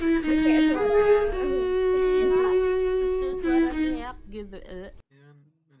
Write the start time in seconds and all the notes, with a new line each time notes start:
0.00 E4
0.23 D#4
0.75 G#4
1.32 F#4
3.43 E4
3.71 D#4